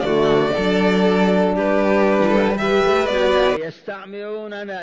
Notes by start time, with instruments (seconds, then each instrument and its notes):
0.00 cello D3, horn A3, violin F#4 D5
0.53 cello F#3, horn D4, violin A4
1.55 cello G3, violin G4 B4
2.28 violin A4
2.57 horn G4, violin B4 E5
2.83 cello A3
3.06 cello B3, horn F#4, violin D5